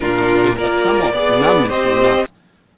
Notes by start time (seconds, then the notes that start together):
0.00 A#2 D4 F4 A#4
0.55 A#3 F4 A#4 D5
1.12 B3 G#4 D5
1.68 C4 G4 C5 D#5